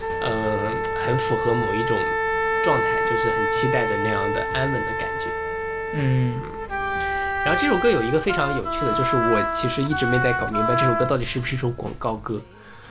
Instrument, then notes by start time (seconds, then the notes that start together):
oboe
0.00 A4
6.68 G4
8.26 F4
8.63 E4
9.89 F#4
10.51 E4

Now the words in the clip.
呃，很符合某一种状态，就是很期待的那样的安稳的感觉。嗯然后这首歌有一个非常有趣的，就是我其实一直没太搞明白这首歌到底是不是一首广告歌。